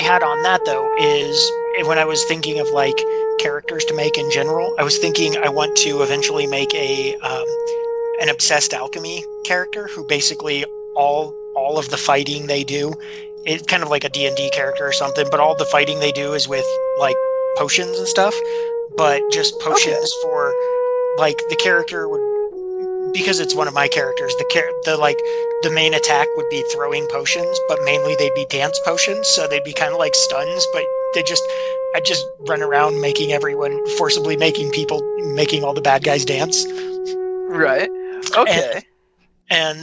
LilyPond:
\new Staff \with { instrumentName = "horn" } { \time 4/4 \tempo 4 = 50 ais'8 a'8 ais'4 a'4 ais'4 | gis'2 ais'4 gis'4~ | gis'2.~ gis'8. cis''16~ | cis''4.~ cis''16 c''4 ais'4 gis'16~ |
gis'16 ais'8 b'4 ais'8 gis'8 fis'4 b'16~ | b'8. ais'2 c''4 cis''16~ | cis''8. c''2~ c''16 gis'4~ | gis'2 fis'2 | }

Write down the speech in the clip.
had on that though is when I was thinking of like characters to make in general. I was thinking I want to eventually make a um, an obsessed alchemy character who basically all all of the fighting they do it's kind of like a d&d character or something but all the fighting they do is with like potions and stuff but just potions for like the character would because it's one of my characters the char- the like the main attack would be throwing potions but mainly they'd be dance potions so they'd be kind of like stuns but they just i just run around making everyone forcibly making people making all the bad guys dance Right. Okay. and